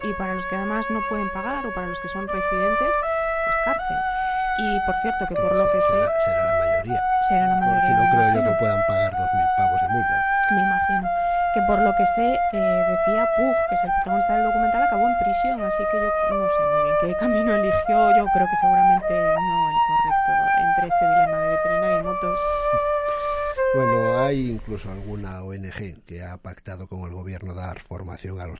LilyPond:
\new Staff \with { instrumentName = "flute" } { \time 4/4 \tempo 4 = 79 cis''2. d''4 | e''4 fis''2 d''4 | e''4 fis''4 g''4 e''4 | fis''4 g''4. f''4.~ |
f''8 e''4. f''16 g''16 f''4.~ | f''8 dis''4 d''4 dis''4 f''8 | g''16 gis''16 g''8 dis''8 ais''4 g''4 f''8 | dis''4 d''2 c''4 | }